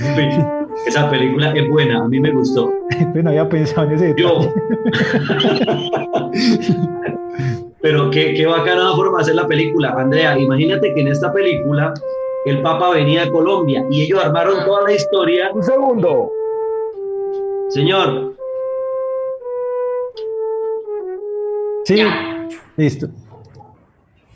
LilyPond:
\new Staff \with { instrumentName = "horn" } { \time 4/4 \tempo 4 = 85 d'4 a'4 ais'4 a'8 g'8 | f'8 g'8 a'2~ a'8 g'8 | f'2. g'4 | a'2 c''4 d''4~ |
d''4 c''2. | d''2 c''8 ais'8 a'4 | g'2 c''4. b'8~ | b'8 a'4 gis'16 fis'16 gis'4 e'4 | }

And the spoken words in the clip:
Sí, Esa película es buena, a mí me gustó. No había pensado en ese detalle. Yo. Pero qué, qué bacana forma de hacer la película. Andrea, imagínate que en esta película el Papa venía a Colombia y ellos armaron toda la historia. Un segundo. Señor, Sí, Ya. listo.